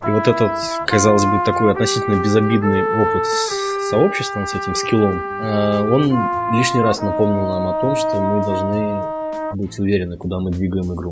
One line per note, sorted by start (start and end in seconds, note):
0.02 0.89 E4
0.89 1.75 F4
1.75 2.62 G4
2.62 3.48 A4
3.48 6.09 G4
6.09 6.96 F4
6.96 9.55 D#4